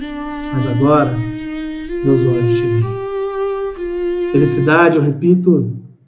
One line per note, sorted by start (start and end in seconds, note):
0.00 0.94 D4
0.95 1.88 D#4
1.88 2.82 F4
2.82 3.75 G4
3.76 4.70 F4